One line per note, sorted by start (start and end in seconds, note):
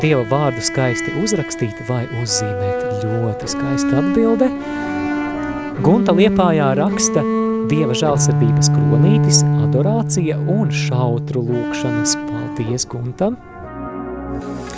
0.00 2.28 E4
2.28 3.43 B3
3.46 4.60 C#4
4.60 5.75 D4
5.77 6.92 G3
6.92 8.07 A3
8.09 11.52 D3
11.52 12.68 D4